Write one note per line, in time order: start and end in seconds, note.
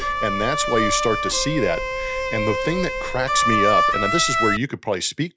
0.00 1.30 D5
1.32 3.27 C5
3.27 3.92 D5
3.92 4.57 E5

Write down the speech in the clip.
and that's why you start to see that. And the thing that cracks me up, and this is where you could probably speak